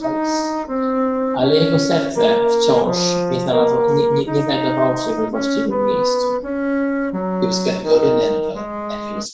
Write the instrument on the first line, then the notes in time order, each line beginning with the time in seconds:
bassoon
0.00 D#4
0.67 C4
1.40 C#4
2.14 A#3
2.85 F3
3.51 A#3
4.26 D#4
5.32 C#4
5.69 B3
6.42 C#4
7.12 F#3
7.82 D#3
8.54 G#3